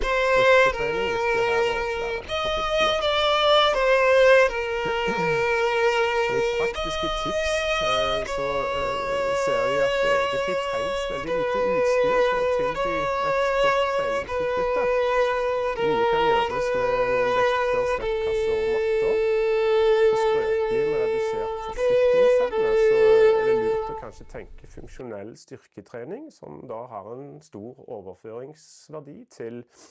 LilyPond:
\new Staff \with { instrumentName = "violin" } { \time 4/4 \tempo 4 = 80 c''4 ais'2 dis''4 | d''4 c''4 ais'2~ | ais'4 dis''2 cis''4~ | cis''2. b'4~ |
b'4 cis''2 b'4~ | b'4 ais'4 b'2 | a'1~ | a'4 b'4 a'2 | }